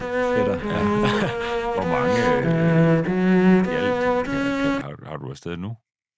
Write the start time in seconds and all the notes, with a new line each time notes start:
0.00 B3
0.62 G#3
1.22 A#3
1.82 B3
2.43 E3
3.07 F#3
3.64 B3
4.25 C#4